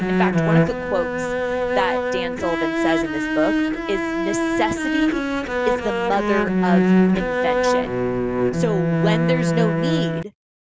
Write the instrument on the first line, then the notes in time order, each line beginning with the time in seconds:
cello
0.00 F#3
0.33 E3
0.67 B3
2.40 E4
3.04 D#4
3.74 E4
4.76 D#4
5.11 C#4
5.46 B3
5.78 A#3
6.14 G#3
6.46 F#3
7.19 B3
7.85 B2
8.52 E3